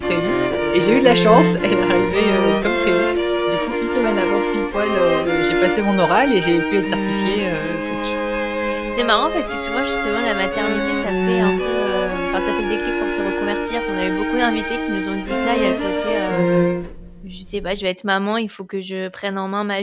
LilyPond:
<<
  \new Staff \with { instrumentName = "violin" } { \time 4/4 \tempo 4 = 114 d''2 c''4 ais'4 | dis''4 f''4 d''4 ais'4~ | ais'4 dis''4 f''4 g''4~ | g''4 ais''4 gis''2~ |
gis''4 dis''4 f''2 | fis''4 a''4 gis''2~ | gis''2 g''2~ | g''4 f''8 dis''8 d''4 c''4 | }
  \new Staff \with { instrumentName = "violin" } { \time 4/4 f'4 ais'4 a'4 f'4 | ais'4 c''4 ais'4 f'4~ | f'4 c''4 ais'2~ | ais'2 c''2~ |
c''2 cis''2~ | cis''2 d''4 cis''8 b'8 | ais'1~ | ais'4 c''4 ais'2 | }
  \new Staff \with { instrumentName = "viola" } { \time 4/4 d'8 dis'8 f'4. dis'8 d'4 | g'4 f'4.~ f'16 dis'16 d'4~ | d'4 g'4 f'4 dis'4~ | dis'1~ |
dis'4 gis'2. | cis'4 fis'2 f'4~ | f'2 dis'2~ | dis'4 c'4 d'8 dis'8 f'4 | }
  \new Staff \with { instrumentName = "cello" } { \time 4/4 ais,8 c8 d8 dis8 f4 ais,4 | g4 a4 ais2~ | ais4 c'4 d'4 dis'4~ | dis'4 g4 gis2~ |
gis2 cis'2 | a8 gis8 fis4 b4 cis'4 | d'2 dis'2~ | dis'4 a4 ais4 f4 | }
>>